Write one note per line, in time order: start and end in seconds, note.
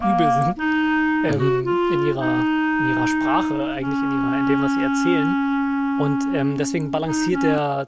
0.00 0.54 A#3
0.57 1.36 D#4
1.36 1.63 F#4
1.63 2.17 F4
2.17 3.78 D#4
3.78 7.02 C#4
7.04 7.30 D#4
7.30 7.57 C#4